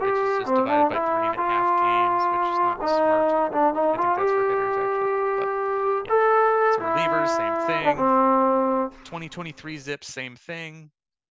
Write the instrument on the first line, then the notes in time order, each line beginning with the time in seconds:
trombone
0.00 G4
0.45 C4
0.67 D4
0.93 E4
1.37 F4
2.81 D#4
3.51 D4
3.74 D#4
3.97 F4
4.17 G4
6.09 A4
6.79 E4
7.83 D4
7.97 C4